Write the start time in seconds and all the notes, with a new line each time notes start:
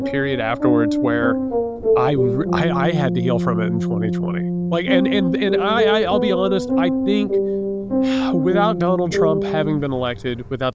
0.00 C#4
0.60 D4
1.21 C4
1.51 A#3
1.83 A3
2.15 G3
2.45 F3
4.86 C4
5.47 G3
5.76 A3
6.10 B3
6.68 C4
7.28 G3
7.90 C4
8.48 F3
9.12 G3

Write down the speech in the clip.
period afterwards where I, I, I had to heal from it in 2020 like, and and and I, I I'll be honest. I think without Donald Trump having been elected, without